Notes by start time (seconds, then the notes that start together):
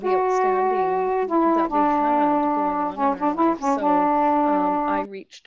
0.02 F#4
1.26 E4
1.68 D4
2.94 C#4
3.18 D4
3.34 E4
3.58 C#4
3.79 D4